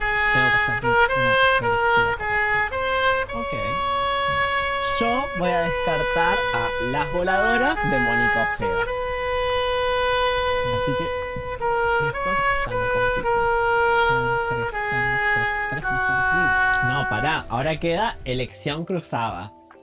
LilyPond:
\new Staff \with { instrumentName = "oboe" } { \time 4/4 \tempo 4 = 110 gis'4. ais'8 c''4 ais'4 | gis'4 c''4 cis''2~ | cis''2 b'2~ | b'4~ b'16 fis'4 gis'4. ais'16~ |
ais'16 b'2.~ b'8.~ | b'4~ b'16 ais'4 cis''4 b'8.~ | b'16 ais'2~ ais'8. gis'4~ | gis'4 fis'2. | }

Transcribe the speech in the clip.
tengo que hacerle una relectura por las dudas. Ok. Yo voy a descartar a Las Voladoras de Mónica Ojeda. Así que estos ya no compiten. Quedan tres, son nuestros tres mejores libros. No, pará, ahora queda Elección Cruzada.